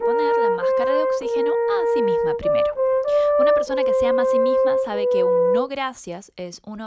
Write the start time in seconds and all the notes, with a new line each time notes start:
0.00 A#4
0.60 C5
1.21 A#4
2.42 D5
2.76 C5
3.04 D5
3.67 C5
4.91 B4